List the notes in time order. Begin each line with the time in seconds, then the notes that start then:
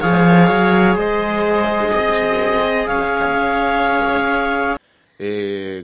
0.00 F3 G#4 C#5 F5
0.50 F#3
0.95 G#3 C5 D#5
1.92 C4 D#5
2.86 C#4 C#5 F5